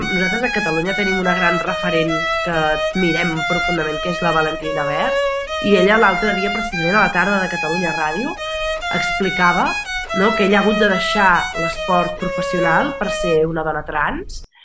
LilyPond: \new Staff \with { instrumentName = "violin" } { \time 4/4 \tempo 4 = 143 fis''4 gis''4 fis''4 e''4 | dis''4 e''4 dis''4 fis''4 | f''4 dis''2 cis''4~ | cis''4 dis''4 f''2 |
g''4 gis''2. | dis''4 f''4 fis''4 gis''8 fis''8 | e''4 dis''4 e''4 fis''8 e''8 | dis''4 cis''2 dis''4 | }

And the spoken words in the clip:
Mm. nosaltres a Catalunya tenim una gran referent que mirem profundament, que és la Valentina Ver, i ella l'altre dia, precisament a la tarda de Catalunya Ràdio, explicava no, que ella ha hagut de deixar l'esport professional per ser una dona trans,